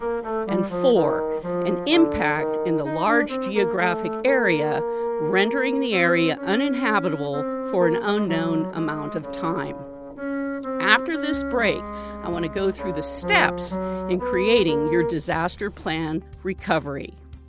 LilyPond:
\new Staff \with { instrumentName = "bassoon" } { \time 4/4 \tempo 4 = 127 ais8 a8 g8 f8 dis4 f4 | d4 dis4 dis'8 d'8 c'8 ais8 | a4 ais2.~ | ais8 c'4 cis'2 c'8~ |
c'8 ais8 gis8 fis4 gis4 cis8~ | cis4. cis'4 c'4 cis'8~ | cis'8 gis2~ gis8 cis4 | f4 fis4 b4 ais4 | }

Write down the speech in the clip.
And four, an impact in the large geographic area, rendering the area uninhabitable for an unknown amount of time. After this break, I want to go through the steps in creating your disaster plan recovery.